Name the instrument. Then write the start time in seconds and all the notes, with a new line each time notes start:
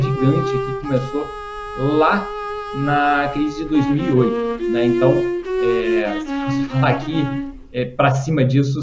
viola
0.00 G4
0.84 G#4
3.74 C#4
3.98 C4
4.16 A#3
4.59 F4
5.45 F#4
5.83 F4
6.06 D#4
6.25 C#4
6.70 C4
6.88 C#4
7.02 D#4
7.09 C#4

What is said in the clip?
gigante aqui que começou lá na crise de 2008, né? Então, é, se fosse falar aqui é, para cima disso,